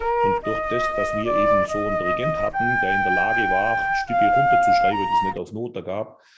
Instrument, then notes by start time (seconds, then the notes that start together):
flute
0.00 A#4
0.42 D#5
1.24 D5
1.67 D#5
2.53 G5
4.07 F5
4.91 A#5